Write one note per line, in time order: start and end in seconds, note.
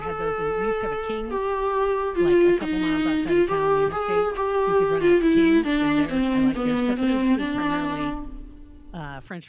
0.00 1.30 A4
1.30 2.15 G4
2.15 2.58 F4
2.61 3.26 D#4
3.27 3.47 F4
3.47 3.91 G4
3.91 4.35 G#4
4.35 5.00 G4
5.00 5.21 F4
5.21 5.63 E4
5.63 6.07 D4
6.09 6.52 C4
6.55 6.96 B3
6.96 7.38 C4
7.38 8.25 D4